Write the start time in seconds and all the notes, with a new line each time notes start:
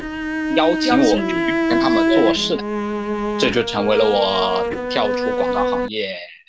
0.00 D#4
1.18 E4
2.34 G#3
3.53 A#3
4.74 B3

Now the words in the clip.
邀请我去跟他们做事，这就成为了我跳出广告行业